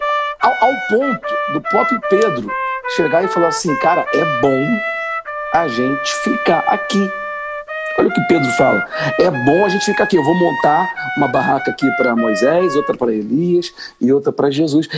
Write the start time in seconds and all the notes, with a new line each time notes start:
0.00 D5
0.39 F#5
1.00 E5
1.23 D5
1.63 E5
2.01 D5
2.47 C5
2.83 B4
3.22 A4
3.67 C5
4.05 D5
4.44 E5
5.25 D5
7.67 D#5
8.08 F5
8.90 D#5
9.32 G#5
10.14 A#5
10.95 F#5
11.33 G#5
11.57 F#5
11.80 F5
12.16 D#5
12.57 C#5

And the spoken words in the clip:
ao, ao ponto do próprio Pedro chegar e falar assim, cara, é bom a gente ficar aqui. Olha o que Pedro fala. É bom a gente ficar aqui. Eu vou montar uma barraca aqui para Moisés, outra para Elias e outra para Jesus.